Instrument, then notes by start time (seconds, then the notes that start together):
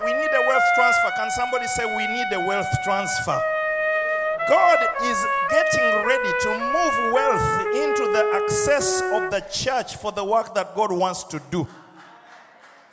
trumpet
0.00 D#5
0.53 F5
1.08 F#5
3.30 D#5
4.38 E5
4.94 C#5
5.48 D#5
6.03 B4
6.59 C#5
7.14 A4
7.65 G#4
8.79 F#4